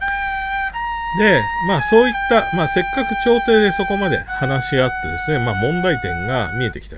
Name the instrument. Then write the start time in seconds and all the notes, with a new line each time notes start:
trumpet
0.00 G5
0.73 A#5
1.78 G#5
2.13 G5
4.26 F#5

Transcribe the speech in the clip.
で、まあそういった、まあせっかく調停でそこまで話し合ってですね、まあ問題点が見えてきた。